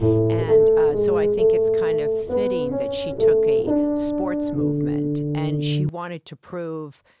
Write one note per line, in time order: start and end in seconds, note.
0.00 0.45 A2
0.47 0.92 A3
0.92 1.36 G#3
1.36 2.27 A3
2.29 2.70 B3
2.70 3.16 C#4
3.18 3.64 A3
3.66 4.54 D4
4.54 5.89 D3